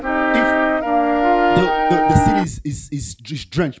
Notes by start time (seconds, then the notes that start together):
0.00 C4 D#4 G4 D#5
0.81 A#3 D4 A#4 F5
1.21 F4
1.62 D#4 G5
2.06 D4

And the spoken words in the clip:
If the, the the city is, is is just drenched.